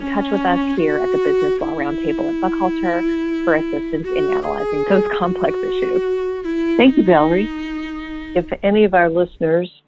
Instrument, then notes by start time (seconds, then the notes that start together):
viola
0.00 C#4
0.77 F#4
1.60 E4
4.04 F#4
4.43 G#4
5.23 F#4
6.44 E4
6.87 D#4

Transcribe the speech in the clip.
in touch with us here at the Business Law Roundtable at Buchalter for assistance in analyzing those complex issues. Thank you, Valerie. If any of our listeners